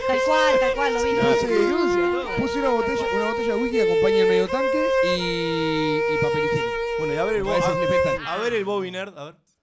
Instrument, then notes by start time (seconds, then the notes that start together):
violin
0.00 C5
0.74 A#4
1.48 F4
2.26 A#4
3.71 A4
4.47 C5
5.18 A#4
7.45 C5